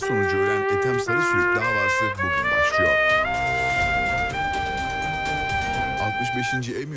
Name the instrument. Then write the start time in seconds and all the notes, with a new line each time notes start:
trumpet
0.01 G4
1.06 F4
1.60 C5
2.17 C#5
2.43 D5
2.71 D#5
3.24 F5
4.32 G5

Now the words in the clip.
sonucu ölen Ethem Sarısürük davası bugün başlıyor. 65. Emmy